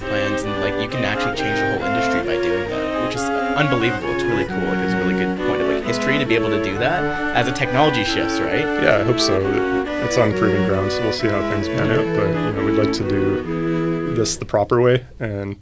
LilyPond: <<
  \new Staff \with { instrumentName = "clarinet" } { \time 4/4 \tempo 4 = 134 c''4 d''4 dis''8 f''8 g''4 | f''4 cis''4 dis''4 f''4~ | f''8 fis''8 gis''4 fis''2 | d''4 e''4 cis''4 fis''4~ |
fis''4 g''2 fis''4 | e''4 fis''4 d''4 cis''4 | d''4 e''4 cis''4 b'4 | a'4 b'4 gis'2 | }
  \new Staff \with { instrumentName = "viola" } { \time 4/4 g'2~ g'8 gis'8 ais'4 | c''4 ais'4. gis'4. | cis''8 c''8 cis''8 b'8 ais'2 | fis'4 b'4 a'2~ |
a'4 b'4 a'2~ | a'8 g'8 fis'4 b'4 ais'4 | b'2~ b'8 a'4 gis'8 | e'4 fis'4 e'2 | }
  \new Staff \with { instrumentName = "viola" } { \time 4/4 dis'4 d'4 c'8 d'8 dis'4 | c'4 f'4 dis'4 cis'8 c'8 | cis'8 dis'8 f'4 cis'2 | d'8 cis'8 b4 e'4 d'4~ |
d'2 e'4 d'4 | e'4 cis'4 d'8 e'8 fis'4~ | fis'4 e'2~ e'8 d'8 | cis'4 b2. | }
  \new Staff \with { instrumentName = "cello" } { \time 4/4 c'4 b4 c'4 c4 | a4 ais4 c'4 cis'4~ | cis'4 cis4 fis2 | b8 a8 gis4 a4 d4 |
d'8 cis'8 b4 cis'4 d'4 | a4 ais4 b4 fis4 | b4 gis4 a4 e4 | a,4 dis4 e2 | }
>>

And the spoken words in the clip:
plans, and like you can actually change the whole industry by doing that, which is unbelievable. It's really cool. Like, it's a really good point of like history to be able to do that as a technology shifts, right? Yeah, I hope so. It's on proven ground, so we'll see how things pan Mhm. out. But you know, we'd like to do this the proper way and